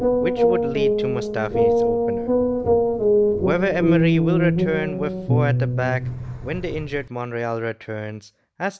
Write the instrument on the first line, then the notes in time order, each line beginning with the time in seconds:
tuba
0.00 B3
0.36 A#3
0.74 G#3
1.54 A#3
2.26 B3
2.65 A#3
2.99 G#3
3.41 F#3
3.80 E3
4.55 F#3
5.28 B2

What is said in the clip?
which would lead to Mustafi's opener. Whether Emery will return with four at the back when the injured Monreal returns has